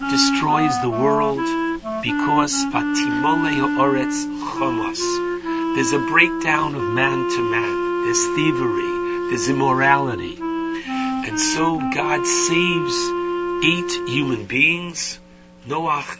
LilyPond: \new Staff \with { instrumentName = "clarinet" } { \time 4/4 \tempo 4 = 133 cis'4 b4 a4 e'4 | a8 d'4 cis'8 d'2~ | d'2 e'4 f'4 | e'2. f'4~ |
f'1~ | f'2. e'4 | c'4 dis'4 c'8 f'4.~ | f'1 | }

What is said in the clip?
destroys the world because Vatimole Oretz Chomos. There's a breakdown of man to man. There's thievery. There's immorality. And so God saves eight human beings, Noah